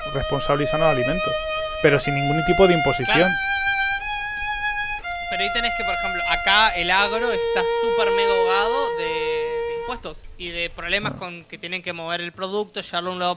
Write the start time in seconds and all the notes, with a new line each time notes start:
0.00 D#5
2.03 F5
3.01 G5
4.00 G#5
5.03 F5
6.98 A#4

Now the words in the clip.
responsable y sano de alimentos, pero sin ningún tipo de imposición. Pero ahí tenés que, por ejemplo, acá el agro está súper mega ahogado de, de impuestos y de problemas con que tienen que mover el producto, llevarlo de un lado